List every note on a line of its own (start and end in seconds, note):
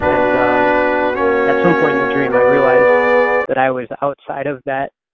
0.00 1.18 B3
0.00 1.13 D4
0.00 2.86 F#4
0.00 1.15 B4
1.13 2.32 A#3
1.13 2.29 C#4
1.13 2.30 C#5
2.31 3.46 B3
2.31 3.46 D5
2.86 3.44 G#4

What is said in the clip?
And um, at some point in the dream, I realized that I was outside of that